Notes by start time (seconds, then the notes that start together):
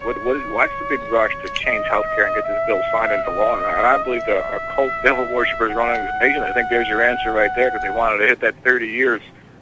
0.00 C#5
1.63 D#5
2.42 E5
3.23 D#5
4.03 E5
5.66 F#5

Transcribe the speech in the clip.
What what is what's the big rush to change healthcare and get this bill signed into law?" And I, I believe the our cult devil worshippers running this nation. I think there's your answer right there because they wanted to hit that 30 years